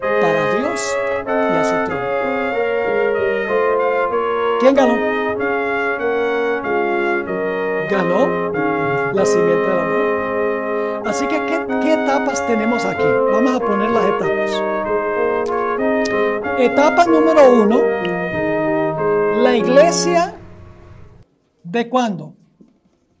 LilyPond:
<<
  \new Staff \with { instrumentName = "trumpet" } { \time 4/4 \tempo 4 = 95 dis''4 e''4 fis''4 f''4~ | f''4 dis''4 f''8 cis''4 dis''8~ | dis''8 f''4 fis''4 f''4 dis''8~ | dis''4. f''4 dis''4.~ |
dis''4. f''4 fis''4 f''8~ | f''4 dis''8 cis''4 dis''8 cis''8 c''8~ | c''8 cis''8 dis''4 f''4 cis''4 | dis''2 c''4 cis''4 | }
  \new Staff \with { instrumentName = "horn" } { \time 4/4 c''4 cis''4 dis''4 cis''4~ | cis''4. c''4 ais'4 gis'8~ | gis'4. ais'4 f'4 ais'8~ | ais'8 gis'2.~ gis'8~ |
gis'1 | ais'8 c''4 ais'2 gis'8~ | gis'2. ais'4~ | ais'4 gis'8 g'8 gis'2 | }
  \new Staff \with { instrumentName = "trombone" } { \time 4/4 gis'2 a'4 gis'4 | ais'4. f'2 dis'8~ | dis'8 cis'2.~ cis'8~ | cis'8 c'4 cis'4 c'4.~ |
c'4. cis'4 dis'4 cis'8~ | cis'8 c'4 f'4 dis'4.~ | dis'8 f'8 dis'8 c'8 cis'8 dis'8 f'4 | ais4 dis'2 cis'4 | }
  \new Staff \with { instrumentName = "tuba" } { \time 4/4 gis4 cis'4 c'4 cis'8 c'8 | ais8 gis8 g8 a4 ais4 c'8~ | c'8 cis'4 ais4 gis4 fis8~ | fis4 f8 dis8 cis8 gis4.~ |
gis4. cis'4 c'4 cis'8~ | cis'8 a4 ais8 gis8 g4 gis8 | ais4 c'8 gis8 cis'8 c'8 ais8 gis8 | g8 f8 dis4 gis4 f4 | }
>>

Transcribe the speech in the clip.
para Dios y a su trono. ¿Quién ganó? Ganó la simiente de la mujer. Así que, ¿qué, ¿qué, etapas tenemos aquí? Vamos a poner las etapas. Etapa número uno, la iglesia de cuándo?